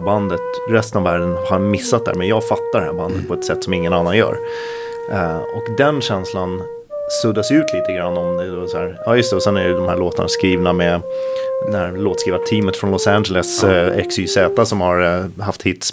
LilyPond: \new Staff \with { instrumentName = "horn" } { \time 4/4 \tempo 4 = 131 b'2 c''2 | ais'2. fis'4 | b'4 ais'2.~ | ais'2. d''4 |
dis''4. c''4 ais'4 dis''8 | c''2 ais'2 | c''2 ais'2 | a'4 f'2 g'4 | }